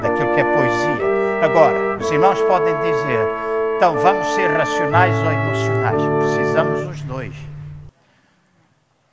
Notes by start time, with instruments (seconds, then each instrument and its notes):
0.00 tuba A#3, trombone D4, horn F4, trumpet D5
0.97 tuba G3, trombone G4, horn A#4, trumpet E5
1.97 tuba A3, trombone E4, horn A4, trumpet C#5
3.92 trombone D4, trumpet D5
4.91 tuba A2, trombone C#4, trumpet E5
5.42 horn G4
5.86 tuba D3, trombone A3, horn F#4, trumpet D5